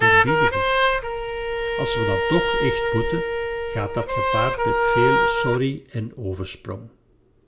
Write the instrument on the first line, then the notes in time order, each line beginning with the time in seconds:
oboe
0.00 A4
0.26 A#4
0.51 C5
1.02 A#4
4.07 C5
4.57 A#4